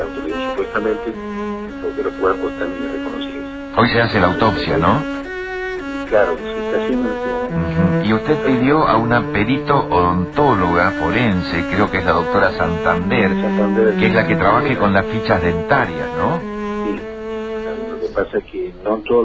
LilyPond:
\new Staff \with { instrumentName = "cello" } { \time 4/4 \tempo 4 = 106 cis'8 c'8 ais4 gis4 cis'4~ | cis'2.~ cis'16 d'8.~ | d'16 cis'4 fis'4 cis'8 b8 a8.~ | a16 b4 e4 a4 d8.~ |
d2~ d16 d'4.~ d'16 | cis'4 b4 a4 g4~ | g8 fis8 e8 d8 a2 | b4 gis4 a2 | }